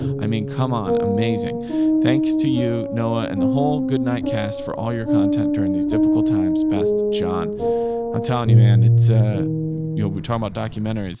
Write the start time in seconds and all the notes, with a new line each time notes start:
0.00 C#3
0.85 A#3
1.69 D#4
2.53 C#4
3.36 C4
4.23 C#4
5.05 D4
5.90 D#4
6.74 G#3
7.59 A#3
8.46 A#2
9.29 D#3